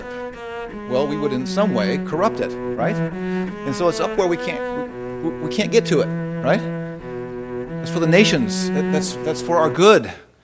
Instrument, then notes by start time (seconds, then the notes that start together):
cello
0.01 B3
0.33 A#3
0.72 G#3
1.39 F#3
2.12 B2
2.78 E3
3.12 F#3
3.49 G#3
3.84 A3
4.20 B3
4.89 B2
5.60 E3
6.99 B2
7.67 E3
8.37 F#3
9.06 B2